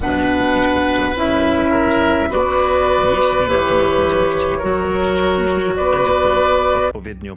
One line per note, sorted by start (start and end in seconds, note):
0.00 1.15 B2
0.00 1.16 D4
0.00 1.70 B4
0.00 1.16 F#5
1.15 2.28 C#4
1.15 2.29 E4
1.15 2.32 E5
1.70 2.28 A#4
2.28 3.44 B3
2.28 3.44 F#4
2.28 4.58 B4
2.28 3.48 D5
3.47 4.62 E3
3.47 4.62 G4
3.47 5.76 C#5
4.58 5.78 F#3
4.58 6.91 F#4
4.58 5.73 A#4
5.76 6.91 B3
5.76 6.91 B4
5.76 6.91 D5